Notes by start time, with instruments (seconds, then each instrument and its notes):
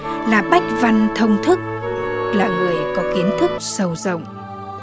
0.00 bassoon A3, clarinet E4, oboe A4, flute C#5
1.80 bassoon A#3, clarinet F#4, oboe C#5
2.69 bassoon B3, flute D5
3.14 oboe B4